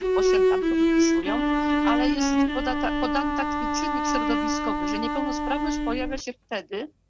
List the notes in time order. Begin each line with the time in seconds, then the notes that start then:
0.01 F#4
0.62 E4
1.25 D4
2.17 C#4
2.47 D4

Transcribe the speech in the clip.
8 tam to wypisują, ale jest podata, podany taki czynnik środowiskowy, że niepełnosprawność pojawia się wtedy,